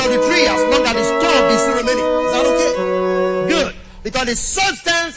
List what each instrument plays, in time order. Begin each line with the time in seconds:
0.00 bassoon G#3, horn D#4, violin B4
0.91 bassoon A#3, horn C#4, violin C#5 E5
1.82 bassoon B3, horn D#4, violin B4 D#5
2.28 horn E4
2.74 bassoon F#3, horn F#4, violin C#5